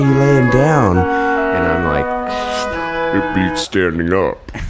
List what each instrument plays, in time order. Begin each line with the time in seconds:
0.00 bassoon C#4, clarinet E4, oboe G#4, flute C#5
0.45 bassoon B3, clarinet D#4
0.91 bassoon A#3, clarinet C#4, oboe F#4, flute F#5
1.36 flute E5
1.81 clarinet B3, bassoon B3, flute D#5
2.26 bassoon G#3, oboe B4
2.70 bassoon E3, clarinet E4, flute G#5
3.17 clarinet D#4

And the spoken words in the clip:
you laying down?" And I'm like, "It beats standing up."